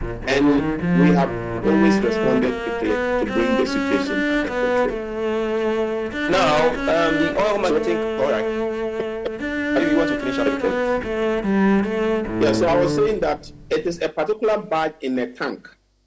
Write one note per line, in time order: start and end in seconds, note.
0.01 0.21 A#2
0.24 0.42 C3
0.42 0.58 D3
0.58 0.79 D#3
0.81 1.22 F3
1.23 1.63 A#2
1.63 2.02 G3
2.02 2.43 A3
2.44 2.85 A#3
2.86 3.26 B3
3.28 3.66 C4
3.66 4.06 C#4
4.06 4.47 D4
4.48 4.89 B3
4.89 6.11 A3
6.12 6.32 D4
6.32 6.52 C4
6.53 6.73 B3
6.75 6.94 C#4
6.94 7.35 D4
7.36 9.39 A3
9.39 10.20 D4
10.20 10.60 C#4
10.60 11.01 B3
11.03 11.43 A3
11.43 11.83 G3
11.83 12.24 A3
12.27 12.66 A2
12.66 13.07 D3